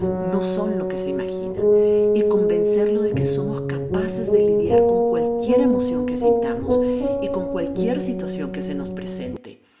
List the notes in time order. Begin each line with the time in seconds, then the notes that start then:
0.00 F#3
1.56 G#3
3.13 C#3
3.90 F#3
4.26 G#3
4.69 A#3
5.47 B3
6.21 A#3
6.67 B3
7.00 C#4
7.75 F#3